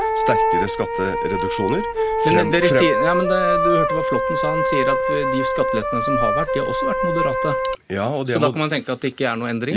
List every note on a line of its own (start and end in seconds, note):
0.00 0.65 A4
0.65 1.94 A#4
1.94 2.42 A4
2.42 2.58 A#4
2.60 3.23 C5
3.23 3.88 D5
3.88 5.81 C5
5.81 6.45 D5
6.46 7.75 C5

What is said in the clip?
sterkere skattereduksjoner. Frem, men, dere frem... ja, men det, Du hørte hva Flåtten sa. Han sier at de skattelettene som har vært, de har også vært moderate. Ja, Så da kan man tenke at det ikke er noe endring?